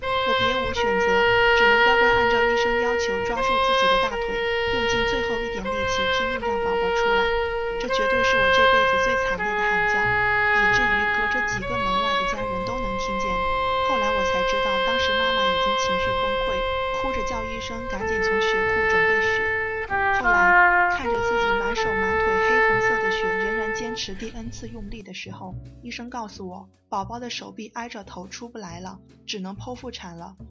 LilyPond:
\new Staff \with { instrumentName = "oboe" } { \time 4/4 \tempo 4 = 80 c''4 ais'2.~ | ais'8 c''4 ais'2 c''8~ | c''8 ais'2 c''4.~ | c''8 gis'2. cis''8~ |
cis''8 c''2.~ c''8~ | c''1 | a'2~ a'8 g'8 f'4 | ais'4 a'2. | }